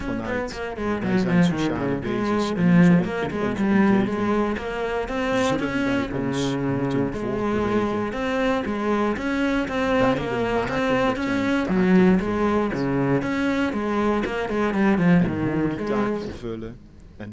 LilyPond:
\new Staff \with { instrumentName = "cello" } { \time 4/4 \tempo 4 = 118 cis'8 b8 ais8 gis8 fis8 f8 dis8 cis8 | gis4 f4 ais8 gis8 g4 | gis4 ais4 c'4 cis'4 | cis2 gis2 |
c'4 gis4 cis'4 c'4 | ais4 c'4 cis'4 fis4 | gis4 cis4 cis'4 gis4 | ais8 gis8 g8 f8 dis4 gis4 | }